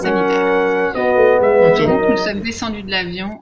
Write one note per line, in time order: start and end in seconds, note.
0.00 0.92 F#3
0.00 0.94 C#4
0.00 0.94 A#4
0.00 0.94 F#5
0.94 1.15 B3
0.94 1.83 B3
0.94 1.40 F#4
0.94 1.40 D#5
1.15 1.38 A3
1.39 1.85 G#3
1.39 1.84 B4
1.39 1.86 E5
1.83 2.31 F#3
1.83 2.29 D#4
1.83 2.30 A#4
1.83 2.32 D#5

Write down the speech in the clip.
sanitaire. Donc nous sommes descendus de l'avion